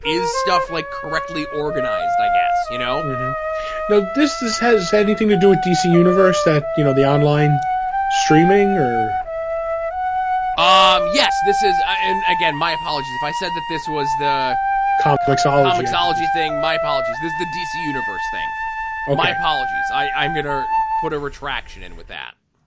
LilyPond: \new Staff \with { instrumentName = "flute" } { \time 4/4 \tempo 4 = 91 ais'8 c''8 cis''4. dis''8 f''4 | dis''2 e''2 | fis''4 d''4 e''4 fis''4 | g''4 fis''4 e''4 fis''4 |
d''4 g''4 a''4 ais''4~ | ais''4 a''4 g''4 f''4 | g''4 e''4 a''2~ | a''4 g''2 a''4 | }